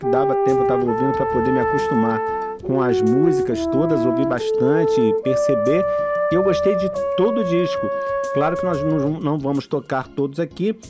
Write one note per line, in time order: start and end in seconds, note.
0.01 0.86 G4
0.86 2.60 A4
2.63 3.49 F#4
3.49 4.36 E4
4.36 5.23 A4
5.23 6.93 D5
6.93 9.11 C#5